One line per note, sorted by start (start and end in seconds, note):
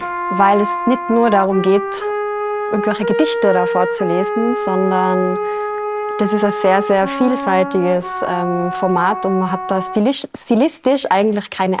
0.00 1.49 F4
1.50 2.00 G4
2.00 3.00 G#4
3.00 3.98 A#4
3.98 6.98 G#4
7.00 8.00 C#4
8.00 10.00 F#4